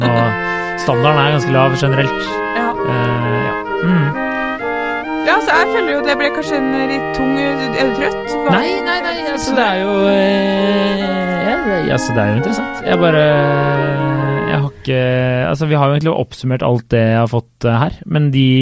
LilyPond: <<
  \new Staff \with { instrumentName = "trumpet" } { \time 4/4 \tempo 4 = 131 c''2 cis''2 | dis''4 c''4 cis''4 c''4 | ais'4 dis''4 f''4 g''4 | f''4 d''4 dis''2~ |
dis''2 f''2 | g''2 gis''2 | f''4. fis''8 gis''4 fis''4 | f''8 dis''8 cis''4 dis''8 cis''8 c''4 | }
  \new Staff \with { instrumentName = "oboe" } { \time 4/4 a'2 ais'4 gis'4 | ais'4 gis'4 ais'4 gis'4 | ais'8 gis'8 g'4 gis'4 ais'4 | c''4 ais'2.~ |
ais'1~ | ais'2 gis'4 c''4 | gis'2. ais'4 | c''4 ais'2 gis'4 | }
  \new Staff \with { instrumentName = "saxophone" } { \time 4/4 f'1 | dis'1~ | dis'2 d'4 dis'8 d'8 | c'4 f'4 g'2~ |
g'2 d'2 | dis'1 | cis'2 dis'4 cis'4 | c'4 f'4 dis'2 | }
  \new Staff \with { instrumentName = "tuba" } { \time 4/4 f2 ais4 f4 | g4 gis4 g4 gis4 | g4 c'4 ais4 dis'4 | a4 ais4 dis2~ |
dis4 g4 ais2 | dis'2 c'4 gis4 | cis'2 c'4 ais4 | a4 ais8 gis8 g8 dis8 gis4 | }
>>